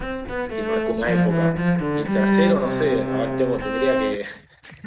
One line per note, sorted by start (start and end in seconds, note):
0.00 0.24 C4
0.28 0.50 B3
0.50 1.02 A3
1.07 1.30 F3
1.30 1.56 E3
1.57 1.79 F3
1.79 2.05 D3
2.07 2.56 G3
2.56 3.59 C3
3.60 4.12 C4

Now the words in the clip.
que marcó una época. El tercero, no sé, a ver, tengo, tendría que,